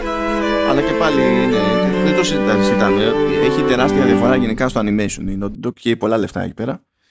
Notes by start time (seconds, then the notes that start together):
0.00 G#3 E4 B4 E5
0.41 D5
0.74 A3 A4 C5
1.13 G3
1.51 F#3 D4 D5
1.92 C5
2.28 G3 G4 B4
3.00 D3 A4
3.39 C4 F#4
3.75 G2 B3 D4 G4